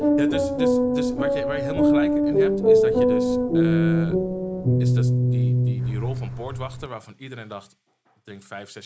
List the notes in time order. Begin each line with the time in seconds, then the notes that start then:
0.00 D4
0.32 C#4
0.57 B3
1.17 C#4
1.76 D4
2.32 G3
2.63 A3
2.93 B3
3.50 E3
4.09 F#3
4.64 B2